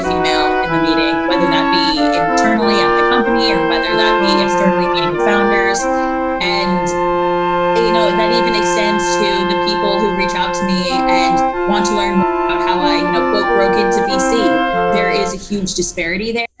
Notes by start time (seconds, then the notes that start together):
0.00 D#4 F#4 B4 F#5
0.66 E4 G#5
1.29 C#4 C#5 A5
1.95 D4 A4 F5
2.27 C4 E4
2.56 A#3 F4 D5 G5
3.24 E4 C5
3.84 A3 F4 A5
4.18 G3
4.50 F3
4.82 D5
4.95 E5
5.13 A#3 D5 G5
5.77 C4 E4 C5
6.39 F3 F4 A5
10.87 C4 E4 G5
11.52 F4 A5
12.16 E4
12.78 D4 D5
13.12 C4
13.42 A#3 G5
14.05 C4 E4 C5
14.37 F5
14.71 F3 A4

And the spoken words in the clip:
female in the meeting, whether that be internally at my company or whether that be externally meeting with founders. And you know that even extends to the people who reach out to me and want to learn more about how I, you know, quote, broke into VC. There is a huge disparity there.